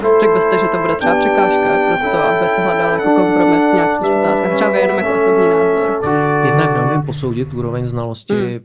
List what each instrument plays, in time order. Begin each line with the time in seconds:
0.00 tuba A3, trombone E4, horn A4, trumpet C5
1.00 tuba B3, trombone D4, horn G4, trumpet G5
1.99 tuba C#4, trombone E4, horn A4
2.98 tuba D4, trombone D4, trumpet F#5
4.00 tuba G3, horn B4, trumpet E5
4.48 trombone C#4
4.76 trombone B3
5.01 tuba A3, trombone C#4, horn A4
6.01 tuba D3, trombone F#4, trumpet D5